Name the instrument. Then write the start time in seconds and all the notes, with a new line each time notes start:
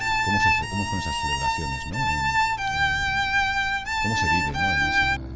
violin
0.00 A5
0.62 A#5
1.93 A5
2.57 G5
3.85 A5
4.54 G5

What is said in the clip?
cómo, se, cómo son esas celebraciones, ¿no? En, cómo se vive, ¿no? En esa-